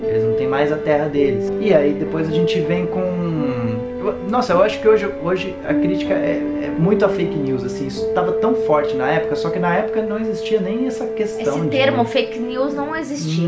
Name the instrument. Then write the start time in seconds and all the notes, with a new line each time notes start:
tuba
0.00 A3
1.15 G3
2.27 A3
3.36 B3
4.51 C#4
5.67 D4
6.80 G3
7.95 A3